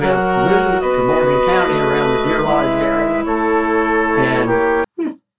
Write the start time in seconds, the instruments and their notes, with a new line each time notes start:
0.00 bassoon F#3, clarinet F#4, oboe A#4, flute F#5
0.80 bassoon B3, oboe B4, flute D#5
1.66 bassoon A3
2.42 bassoon G#3, clarinet E4, flute E5
3.24 bassoon A3, oboe A4, flute C#5
4.46 bassoon A#3, oboe G4